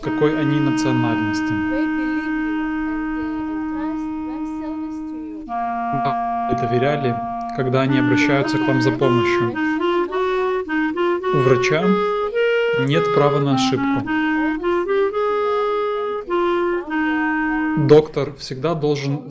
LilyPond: \new Staff \with { instrumentName = "clarinet" } { \time 4/4 \tempo 4 = 107 dis'1~ | dis'1~ | dis'4.~ dis'16 ais2~ ais16~ | ais2 d'4 dis'4 |
f'4 dis'8 f'8 fis'4 dis'8 f'8 | fis'4 gis'4 ais'4 gis'4 | c'8 cis'8 dis'4 f'8 g'8 gis'4~ | gis'4 f'4 dis'2 | }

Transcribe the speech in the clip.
какой они национальности. Доверяли, когда они обращаются к вам за помощью. У врача нет права на ошибку. Доктор всегда должен